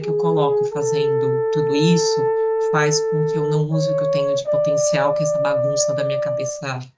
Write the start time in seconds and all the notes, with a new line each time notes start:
0.00 G#4
0.71 A4
3.70 C#5
4.45 D5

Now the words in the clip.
que eu coloco fazendo tudo isso faz com que eu não use o que eu tenho de potencial, que é essa bagunça da minha cabeça